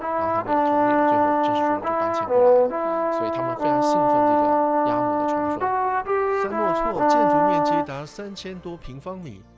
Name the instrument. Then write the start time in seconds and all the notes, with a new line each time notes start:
trombone
0.00 E4
0.46 D4
1.83 E4
2.27 B3
2.69 E4
3.59 D4
5.60 F#4
6.05 G4
6.50 E4
6.98 D4